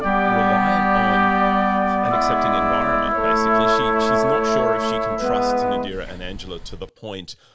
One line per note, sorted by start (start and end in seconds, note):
0.00 2.10 G3
0.00 3.14 B3
0.00 2.08 G4
0.00 3.10 D5
2.08 3.14 G#3
2.08 5.88 E4
3.12 5.20 A3
3.12 5.19 C#5
5.19 5.89 G#3
5.19 5.89 B3
5.19 5.87 B4